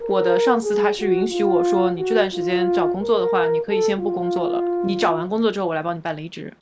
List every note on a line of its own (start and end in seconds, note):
0.00 0.62 A#4
0.62 0.95 G#4
0.99 1.29 F#4
1.29 1.96 F4
1.96 2.29 F#4
2.32 2.98 F4
3.00 3.66 A#4
3.67 3.97 A4
3.97 5.30 F4